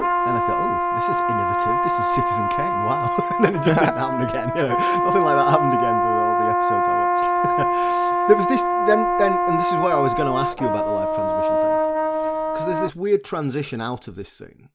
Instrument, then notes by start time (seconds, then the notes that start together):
trombone
0.00 F4
3.52 E4
4.67 F4
10.60 D#4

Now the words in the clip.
and I thought, oh, this is innovative. This is Citizen Kane. Wow. and then it just didn't happen again. You know, nothing like that happened again through all the episodes I watched. there was this then then, and this is where I was going to ask you about the live transmission thing, because there's this weird transition out of this scene.